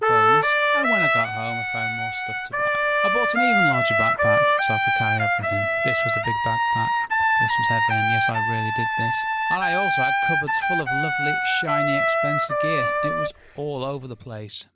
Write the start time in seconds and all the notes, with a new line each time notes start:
0.01 A4
0.42 D5
0.84 E5
1.24 F#5
2.52 D5
3.35 F5
3.73 E5
4.18 D5
4.58 G5
5.19 F5
5.42 E5
6.23 A#5
7.09 A5
7.49 A#5
7.90 G5
8.34 A5
9.60 G5
10.46 A5
10.61 G5
10.85 F#5
11.66 E5
12.49 D5